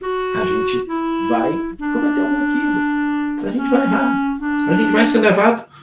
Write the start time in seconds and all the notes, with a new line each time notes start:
0.01 F#4
0.85 E4
1.79 D4
3.55 C#4
4.39 D4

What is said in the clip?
a gente vai cometer algum equívoco. A gente vai errar. A gente vai ser levado